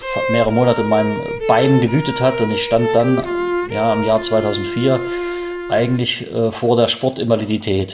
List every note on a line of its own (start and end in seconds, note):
0.01 0.47 C5
0.48 1.39 A#4
1.39 1.85 A4
1.86 2.76 A#4
2.76 2.99 A4
3.01 3.24 G4
3.25 3.69 F4
3.69 4.15 A#4
4.16 5.98 F4